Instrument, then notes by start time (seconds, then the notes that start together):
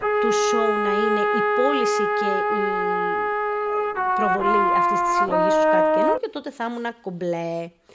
trombone
0.01 G#4
3.95 F#4
4.40 F4
5.30 D#4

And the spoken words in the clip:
του show να είναι η πώληση και η ε, προβολή αυτής της συλλογής ως κάτι καινούργιο, τότε θα ήμουν κομπλέ.